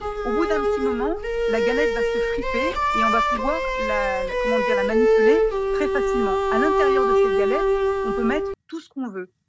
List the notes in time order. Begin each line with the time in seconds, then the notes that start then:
0.00 G#4
1.23 A#4
2.42 C5
2.75 D5
3.37 C5
4.28 B4
4.89 A4
5.50 G4